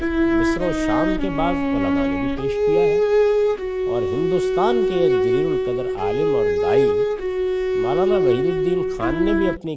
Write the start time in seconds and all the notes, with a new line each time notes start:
0.00 E4
0.59 D#4
1.18 C#4
2.37 G#4
3.57 F#4
5.97 G#4
7.18 F#4
9.01 E4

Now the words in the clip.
مصر و شام کے بعض علماء نے بھی پیش کیا ہے اور ہندوستان کے ایک جلیل القدر عالم اور دائی مولانا وحید الدین خان نے بھی اپنی